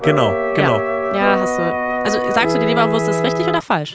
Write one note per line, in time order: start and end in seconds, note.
0.00 1.19 A#3
0.00 1.21 G4
0.00 1.20 C#5
0.00 1.20 E5
1.19 2.39 B3
1.19 2.42 F#4
1.19 3.60 B4
1.19 2.40 D#5
2.39 3.59 E3
2.39 3.60 G#4
2.39 3.60 E5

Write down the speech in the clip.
Genau, genau. Ja. ja, hast du. Also sagst du, die Leberwurst ist richtig oder falsch?